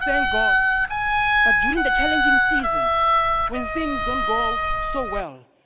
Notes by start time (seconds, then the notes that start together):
0.00 F#5
0.89 G#5
1.76 F#5
2.62 E5
3.53 D#5